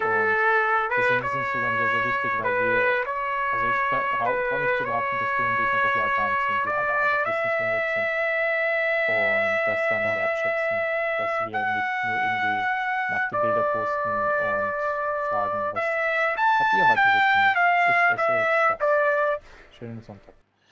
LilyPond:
\new Staff \with { instrumentName = "trumpet" } { \time 4/4 \tempo 4 = 99 a'4. b'8 cis''2 | b'4 cis''2 b'4 | cis''2. d''4 | e''1~ |
e''2. fis''4~ | fis''2 d''2~ | d''2 e''4 a''4 | g''4 f''4 e''4 d''4 | }